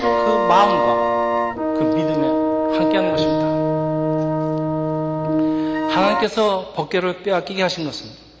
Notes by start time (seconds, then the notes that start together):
0.00 A#3 F4 D5 A#5
1.54 D#4 A#4 G5
3.16 D#3
5.24 D#4
5.72 A#5
6.00 C#4 F4